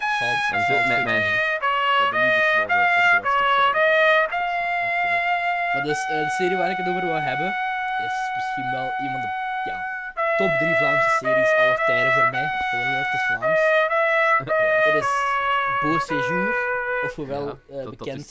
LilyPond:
\new Staff \with { instrumentName = "trumpet" } { \time 4/4 \tempo 4 = 112 gis''4 f''4 dis''4 cis''4 | dis''4 f''4 cis''4 dis''4 | f''2. fis''4~ | fis''1~ |
fis''2. e''4~ | e''4 dis''4 e''4 fis''4~ | fis''4 dis''4 e''4 dis''4 | cis''2 b'2 | }